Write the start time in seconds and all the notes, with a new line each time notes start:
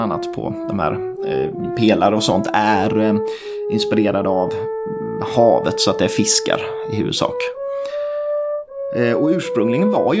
0.00 F4
0.42 E4
0.78 F#4
1.15 G4
1.51 F4
1.88 E4
2.64 A4
3.41 G#4
4.14 A4
7.16 B4
7.53 C#5
7.89 D5
8.68 C#5
9.42 B4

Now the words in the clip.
annat på de här eh, pelare och sånt är eh, inspirerade av havet så att det är fiskar i huvudsak. Eh, och ursprungligen var ju